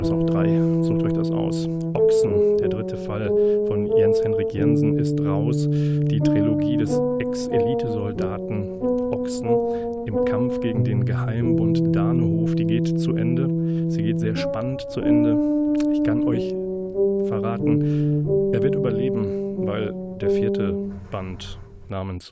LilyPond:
\new Staff \with { instrumentName = "tuba" } { \time 4/4 \tempo 4 = 92 e2. a8 gis8 | fis4 gis4 a4 d4~ | d4. d'4 b4 ais8~ | ais8 fis4 b4 ais4 b8~ |
b8 b,4 e2~ e8~ | e2 cis'4 d'4~ | d'4 fis4 g4 d4 | g2 fis4 g4 | }